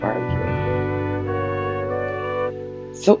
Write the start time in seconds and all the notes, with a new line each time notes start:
0.00 B2 D4 F#4 B4
0.62 B3
1.24 A#3 F#4 C#5
1.88 B3 D5
2.20 B4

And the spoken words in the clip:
arguing. So